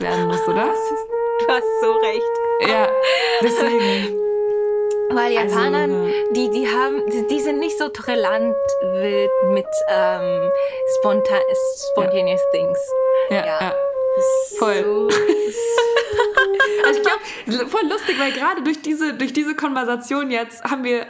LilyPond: \new Staff \with { instrumentName = "horn" } { \time 4/4 \tempo 4 = 112 a'2 ais'4 a'4 | ais'4 c''4 ais'4. gis'8~ | gis'1~ | gis'2. cis''4~ |
cis''4 c''4 dis''4 cis''4 | c''2 cis''2 | c''8. cis''16 dis''8 cis''8 c''4 gis'4~ | gis'4 ais'4 gis'8 g'8 gis'4 | }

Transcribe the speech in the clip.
werden muss, oder? Du hast so recht. Ja, deswegen. Weil Japaner, also, ja. die, die haben, die sind nicht so tolerant mit ähm, spontan, spontaneous ja. things. Ja, ja. Voll. So, also ich glaube, voll lustig, weil gerade durch diese, durch diese Konversation jetzt haben wir,